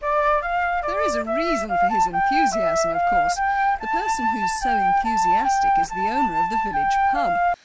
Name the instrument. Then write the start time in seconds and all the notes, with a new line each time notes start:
flute
0.01 D5
0.42 F5
0.82 D5
1.26 E5
1.68 F5
1.89 A5
2.12 G5
2.52 E5
2.93 F5
3.35 G5
3.79 A5
4.61 G5
5.03 A5
5.44 G5
5.89 A5
6.73 G5
7.15 F5